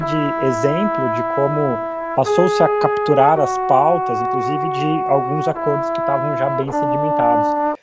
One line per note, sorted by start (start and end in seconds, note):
0.00 2.21 E4
2.25 3.35 G#4
3.35 5.55 F#4
5.55 6.66 E4
6.71 7.75 D4